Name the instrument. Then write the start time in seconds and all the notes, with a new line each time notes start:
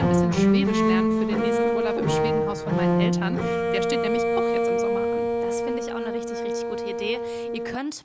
double bass
0.00 F3
0.34 G3
0.66 A3
1.36 A#3
2.04 D#3
2.70 F3
3.39 A#3